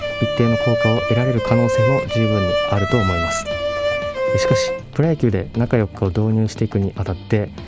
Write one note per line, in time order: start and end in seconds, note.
0.00 1.36 D5
1.36 2.05 C5
2.08 2.75 D5
2.75 3.44 E5
3.45 4.13 D5
4.13 4.82 C5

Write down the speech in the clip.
一定の効果を得られる可能性も十分にあると思います。しかしプロ野球で中4日を導入していくにあたって